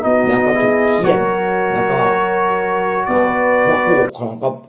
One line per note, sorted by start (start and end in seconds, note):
0.00 1.05 B3
0.00 0.51 D#4
0.00 0.54 F#4
0.00 1.03 D#5
0.54 1.03 E4
0.54 1.03 G#4
1.03 3.07 F#3
1.03 4.08 F#4
1.03 3.06 A#4
1.03 3.05 C#5
3.05 4.08 B3
3.05 4.10 B4
3.05 4.07 D5